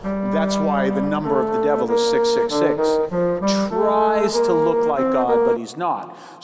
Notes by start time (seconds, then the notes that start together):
0.03 G3
1.23 A3
1.87 A#3
2.49 D3
2.76 D#3
3.10 F3
3.40 G3
3.69 A3
4.32 A#3
4.95 C4
5.26 A#3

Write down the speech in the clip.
That's why the number of the devil is 666. Tries to look like God, but he's not.